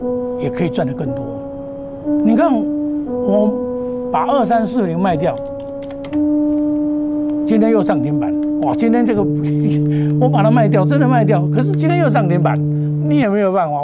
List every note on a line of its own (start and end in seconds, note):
0.00 1.02 B3
1.04 2.03 C#4
2.03 3.05 D4
3.06 5.09 B3
5.10 6.10 C#4
6.10 9.15 D4
9.16 13.23 D3